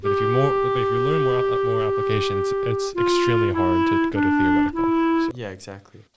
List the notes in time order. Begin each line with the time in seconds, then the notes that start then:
0.03 G4
2.94 F4
3.52 E4
4.12 D4
4.73 E4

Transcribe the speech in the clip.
But if you more but if you learn more more application, it's it's extremely hard to go to theoretical. So Yeah, exactly.